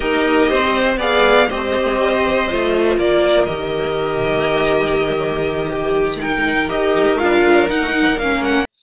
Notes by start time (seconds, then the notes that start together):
0.00 D#4 G4 A#4 D#5
0.49 C4 C5
0.96 B3 G#4 D5 F5
1.48 C4 G4 C5 D#5
2.49 A3 F4
2.97 A#3 A#4 D5
3.45 D#3 G4 D#5
5.69 G4
6.21 D#4 A#4 G5
6.68 D#4 G4 D#5
7.18 D4 F4 F5
7.67 D#4 F#5
8.18 A#3 C#4 F5
8.43 F#5